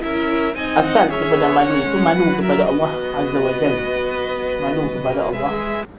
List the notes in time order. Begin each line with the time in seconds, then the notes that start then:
0.00 C#4 E4 A#4 E5
0.53 C4 D#4 D#5 G#5
0.83 F#5
1.07 C#4 G#4 C#5 E5
1.33 B3
1.59 A#3 C#4 F#5
1.85 G#3
2.13 F#3 F#4 B4
2.41 A#4 E5
2.65 B3 B4 D#5
5.07 A#3
5.32 G#3 G#4 E5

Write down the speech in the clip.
asal kepada malu itu malu kepada Allah Azza wa Jal. Malu kepada Allah